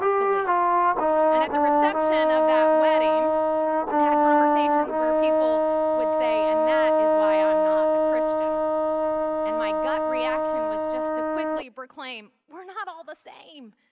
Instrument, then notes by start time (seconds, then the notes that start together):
trombone
0.00 G4
0.47 F4
0.99 D#4
1.50 D4
1.93 D#4
3.91 D4
4.88 D#4